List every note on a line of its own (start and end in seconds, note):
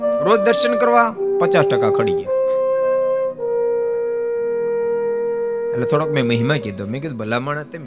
0.00 1.11 D5
1.15 2.25 G4
2.25 3.36 C5
3.38 6.72 A#4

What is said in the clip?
રોજ દર્શન કરવા? પચાસ ટકા ખડી ગયા. એટલે થોડોક મેં મહિમા કીધો. મેં કીધું, ભલામણ તમે